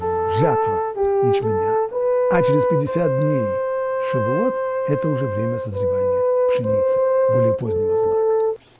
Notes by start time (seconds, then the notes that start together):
0.00 A4
0.95 G4
1.41 A4
1.91 B4
2.85 C5
5.72 B4
6.63 C5
7.64 A4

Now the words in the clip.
жатва ячменя, а через 50 дней шавуот– это уже время созревания пшеницы, более позднего злака.